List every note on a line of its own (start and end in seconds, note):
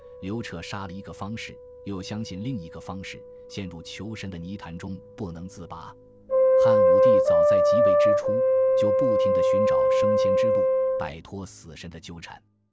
0.00 6.29 B4
6.29 7.25 C5
7.25 8.22 D5
8.23 11.13 C5